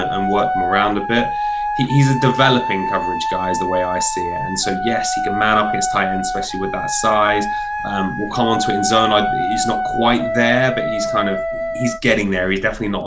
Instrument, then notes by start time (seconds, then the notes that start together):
flute
0.00 F#5
0.94 G#5
1.87 A5
4.60 F#5
6.48 G#5
8.32 F#5
10.17 E5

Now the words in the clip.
and work them around a bit. He, he's a developing coverage guy, is the way I see it. And so, yes, he can man up against tight ends, especially with that size. Um, we'll come onto it in zone. I, he's not quite there, but he's kind of he's getting there. He's definitely not